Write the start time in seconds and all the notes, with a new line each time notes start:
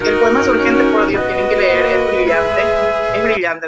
0.00 D#4 F#4 A#4
0.56 C#4
1.12 B3 F#4 B4 D#5
1.71 A#3
2.26 G#3 G#4 E5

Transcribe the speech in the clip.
El poema Surgente, por Dios, tienen que leer, es brillante, es brillante,